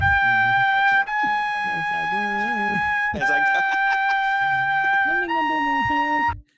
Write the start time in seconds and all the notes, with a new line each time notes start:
0.00 G5
1.06 G#5
3.20 G5
5.27 A#5